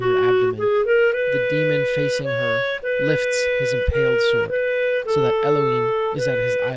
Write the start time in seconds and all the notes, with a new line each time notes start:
0.00 F#4
0.57 G#4
0.85 A#4
1.13 B4
2.24 C#5
2.82 B4
3.91 A#4
4.49 B4
5.05 A4
6.17 B4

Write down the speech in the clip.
her abdomen. The demon facing her lifts his impaled sword so that Eloin is at his eye